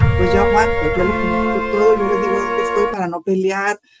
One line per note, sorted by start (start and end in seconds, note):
0.00 0.98 A#3
0.00 0.97 A#4
0.00 0.99 C#5
0.00 1.97 F5
0.97 1.97 A3
0.97 2.93 F4
0.97 1.97 C5
1.97 2.94 A#3
1.97 2.94 A#4
1.97 2.94 C#5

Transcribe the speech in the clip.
pues yo aguanto, yo le comunico todo, yo le digo dónde estoy para no pelear,